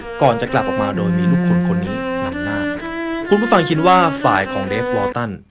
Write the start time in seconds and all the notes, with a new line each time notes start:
0.00 A#3
0.48 C4
0.93 F3
1.86 C4
2.32 D4
2.80 E4
3.25 F4
3.74 C#4
4.20 D4
4.44 C4
4.67 B3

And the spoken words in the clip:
ก่อนจะกลับออกมาโดยมีลูกขุนคนนี้นำหน้าคุณผู้ฟังคิดว่าฝ่ายของเดฟวอลตัน